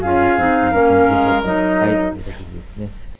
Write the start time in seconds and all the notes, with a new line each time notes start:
0.00 C#4 F4 G#4 F5
0.37 C4 D#4
0.71 A#3 C#4 A#4
1.08 G#3
1.42 F#3 D#4 D#5